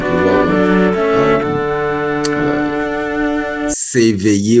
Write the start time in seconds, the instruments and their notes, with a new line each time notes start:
0.00 cello B3 D4, clarinet F#4, flute D5
0.27 clarinet G4
0.47 cello F#3, clarinet A4
0.94 cello A3 C#4, flute E5
1.39 cello D3 D4, flute F#5
2.81 cello D4